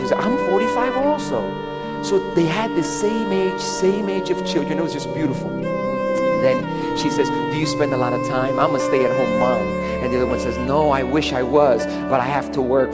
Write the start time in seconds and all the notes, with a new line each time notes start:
0.00 B4
1.04 A#4
5.62 C5
6.62 A#4
7.62 C5